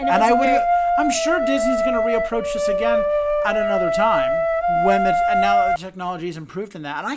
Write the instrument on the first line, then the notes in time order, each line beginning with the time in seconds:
flute
0.00 F5
1.13 E5
2.31 D5
3.46 E5
4.60 F5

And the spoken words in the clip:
And And, I would, very- I'm sure Disney's going to reapproach this again at another time when the now that the technology is improved in that, and I